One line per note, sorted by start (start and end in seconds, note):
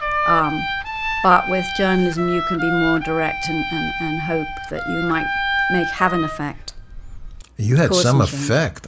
0.00 0.42 D5
0.42 0.84 G5
0.84 1.27 A5
1.30 2.16 G5
2.16 2.58 E5
2.58 3.00 F5
3.00 4.71 G5
4.75 5.13 F5
5.13 5.97 G5
5.97 6.40 D#5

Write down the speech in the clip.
Um, but with journalism, you can be more direct and, and, and hope that you might make have an effect. you had some effect.